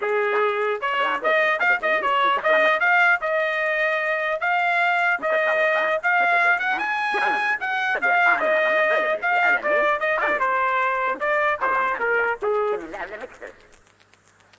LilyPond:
\new Staff \with { instrumentName = "trumpet" } { \time 4/4 \tempo 4 = 150 gis'2 cis''4 dis''4 | f''8 dis''8 cis''4 dis''4 f''4 | dis''2. f''4~ | f''4 dis''2 f''4~ |
f''8 fis''8 gis''2 fis''4 | f''4 dis''2 f''4 | d''4 dis''8 d''8 c''2 | d''4 c''4 ais'4 gis'4 | }